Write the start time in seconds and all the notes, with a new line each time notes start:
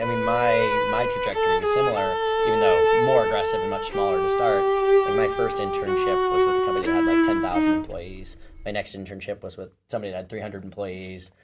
0.00 B4
1.34 A4
1.62 G#4
1.94 A4
3.92 G4
5.85 F#4
6.85 E4
7.52 D#4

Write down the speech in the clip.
I mean, my my trajectory was similar, even though more aggressive and much smaller to start. Like my first internship was with a company that had like ten thousand employees. My next internship was with somebody that had three hundred employees.